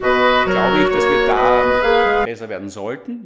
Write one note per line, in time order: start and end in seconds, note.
0.00 0.45 B2
0.00 1.80 F#4
0.00 0.47 B4
0.00 0.46 D#5
0.45 0.90 F#3
0.45 0.89 A#4
0.45 1.36 C#5
0.89 1.36 A#3
0.89 1.35 C#5
1.36 1.83 B3
1.36 2.25 B4
1.36 1.81 D#5
1.81 2.04 A#3
1.81 2.25 G#4
1.81 2.25 F5
2.04 2.25 G#3